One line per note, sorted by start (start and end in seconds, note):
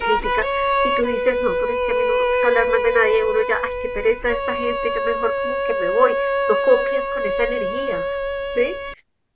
0.00 0.21 A#4
0.22 0.42 B4
0.42 1.03 C#5
1.03 4.22 B4
4.27 8.94 C#5